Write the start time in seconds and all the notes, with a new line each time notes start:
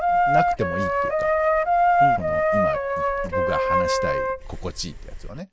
0.00 F5
0.59 C#5
1.09 D#5
1.64 F5
2.20 D#5
2.73 C#5
3.31 C5